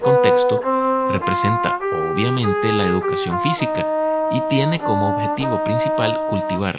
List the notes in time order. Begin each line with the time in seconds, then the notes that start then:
0.01 B3
0.62 C4
1.21 F4
1.80 G4
2.43 G#4
3.01 G4
3.30 F4
3.58 D#4
4.79 D4
5.41 D#4